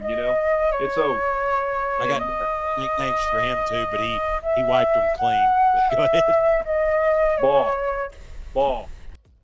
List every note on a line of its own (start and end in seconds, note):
0.00 0.71 D#5
0.71 2.18 C#5
2.18 4.40 D#5
4.42 5.16 E5
5.16 5.89 F#5
5.89 6.63 E5
6.64 7.37 D#5
7.37 8.11 C#5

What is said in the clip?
You know, it's over. I got uh, nicknames for him too, but he he wiped them clean. But go ahead. ball, ball,